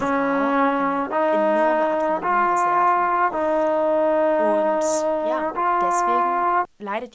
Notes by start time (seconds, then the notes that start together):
0.00 C#4
1.10 D#4
2.22 F4
3.32 D#4
5.56 F4